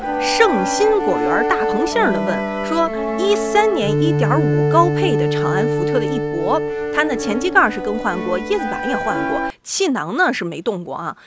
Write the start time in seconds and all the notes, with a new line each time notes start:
0.00 B3 D4 B4 G5
0.47 C#4
0.96 D4 A4 F#5
1.90 G3 B4 E5
2.86 A3 C#4 A4
3.81 D3 D4 F#5
6.66 D4
7.16 C#4
7.62 B3 B4
8.11 A3
8.56 B3 G5
9.05 C#4 E4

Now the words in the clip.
圣心果园大鹏杏的问说：一三年一点五高配的长安福特的翼博，它呢前机盖是更换过，叶子板也换过，气囊呢是没动过啊。